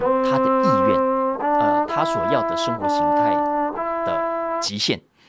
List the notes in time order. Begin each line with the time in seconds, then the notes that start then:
0.00 C4
1.41 D4
1.87 E4
2.79 D4
3.76 E4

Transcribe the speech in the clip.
他的意愿，呃，他所要的生活形态的极限